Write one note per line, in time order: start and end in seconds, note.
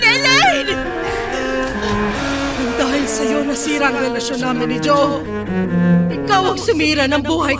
0.00 0.43 C#3
0.45 0.66 C#4
0.66 0.86 C4
0.86 1.29 A#3
1.30 1.72 C4
1.72 2.14 G#3
2.14 2.54 C#4
2.54 2.97 A#3
3.02 3.44 A3
3.44 4.39 A#3
4.39 5.24 D#3
5.25 5.46 G#3
5.48 5.68 F#3
5.68 6.11 F3
6.13 6.56 C#3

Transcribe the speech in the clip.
Elaine! Nang dahil sa'yo nasira ang relasyon namin ni Joe. Ikaw ang sumira ng buhay